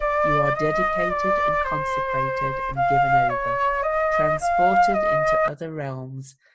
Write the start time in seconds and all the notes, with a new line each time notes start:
0.00 D5
0.55 D#5
1.10 D5
1.64 C5
2.75 F5
3.29 C#5
3.83 D#5
4.40 F5
4.93 D#5